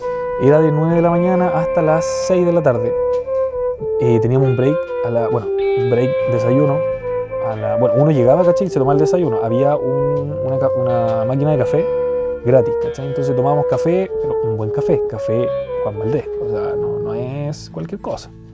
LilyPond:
\new Staff \with { instrumentName = "horn" } { \time 4/4 \tempo 4 = 111 b'2 c''2~ | c''4 b'4 c''8 b'8 a'4 | g'8 c''8 b'8 a'8 g'4 c''4~ | c''4 b'8 c''8 d''4 c''4 |
g'4 a'8 c''8 b'4 c''4~ | c''4 b'2 ais'4 | b'2 a'4 gis'4 | cis''4 b'8 a'8 gis'2 | }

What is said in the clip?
era de 9 de la mañana hasta las 6 de la tarde. Eh, teníamos un break, a la, bueno, break desayuno. A la, bueno, uno llegaba, ¿cachai? Y se tomaba el desayuno. Había una, una, máquina de café gratis, ¿cachai? Entonces tomábamos café, pero un buen café, café Juan Valdés. O sea, no, no es cualquier cosa.